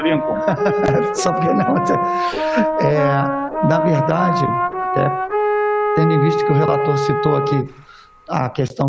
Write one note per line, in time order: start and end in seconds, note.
0.00 0.57 D#4
0.57 1.16 G#4
1.17 1.74 F#4
1.74 2.33 F4
2.35 2.93 D#4
2.93 3.51 C#4
3.53 4.12 D#4
4.12 4.71 F4
4.71 5.30 F#4
5.30 7.65 G#4